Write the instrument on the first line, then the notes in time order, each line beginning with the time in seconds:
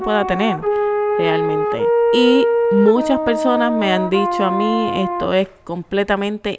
trombone
0.00 F#4
0.61 G#4
1.78 A#4
2.95 D#4
4.12 F4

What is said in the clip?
pueda tener realmente. Y muchas personas me han dicho a mí esto es completamente